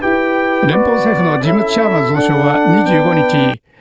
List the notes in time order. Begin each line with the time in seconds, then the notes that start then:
0.00 E4 G4 B4 G5
0.70 B3 F#4 D5
1.40 C#4 E4 A4 E5
2.12 D4 F#5
2.84 B3 B4 G5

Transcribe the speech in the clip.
連邦政府のジム・チャーマー増相は25日、